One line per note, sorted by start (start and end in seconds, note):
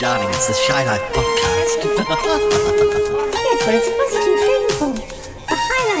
0.00 1.09 C5
1.09 1.82 A#4
1.82 2.00 G#4
2.05 2.22 A#4
2.22 3.33 G#4
3.34 4.08 A#4
4.09 4.83 G#4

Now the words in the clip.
Darling, it's the Shy Life podcast. Yeah, but it's a positive thing, Paul. The high